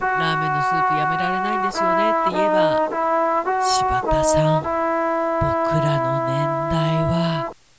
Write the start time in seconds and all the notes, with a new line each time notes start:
0.00 F#4
1.74 E4
2.32 D#4
2.91 E4
3.45 F#4
4.05 D#4
4.63 E4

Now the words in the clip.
ラーメンのスープやめられないんですよねって言えば柴田さん僕らの年代は